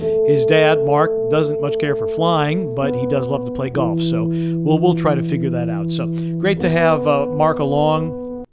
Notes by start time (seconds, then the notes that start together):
0.00 A3
2.81 B3
3.73 E3
6.59 B3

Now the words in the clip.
his dad, Marc, doesn't much care for flying, but he does love to play golf. So we'll we'll try to figure that out. So great to have uh, Marc along